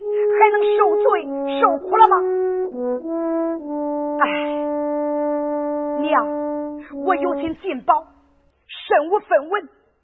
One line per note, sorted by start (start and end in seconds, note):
0.00 1.20 G#4
1.20 1.80 C#4
1.81 2.71 F#4
2.71 3.00 B3
3.00 3.59 E4
3.59 6.89 D4
6.90 7.50 C#4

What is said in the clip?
还能受罪受苦了吗？”哎，娘，我有心进宝，身无分文，